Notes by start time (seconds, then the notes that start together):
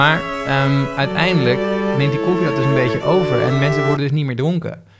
0.00 C#4 G#4 C#5 E5
0.51 B4
1.00 F#3 F#4 A4 D5
1.50 G3
2.00 A3 E4 C#5
3.00 D3 F#4 D5
3.48 G4 E5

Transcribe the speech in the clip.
Maar ehm, uiteindelijk neemt die koffie dat dus een beetje over. En mensen worden dus niet meer dronken.